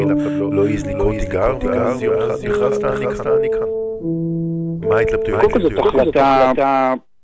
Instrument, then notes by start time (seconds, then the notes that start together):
tuba
0.00 D4
0.81 C#4
1.60 B3
2.00 A3
2.41 G#3
3.24 A3
4.00 E3
4.82 A3